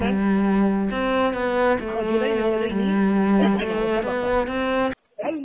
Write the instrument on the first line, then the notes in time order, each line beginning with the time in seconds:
cello
0.00 G3
0.90 C4
1.33 B3
1.80 A3
2.71 G3
3.59 A3
4.02 B3
4.47 C4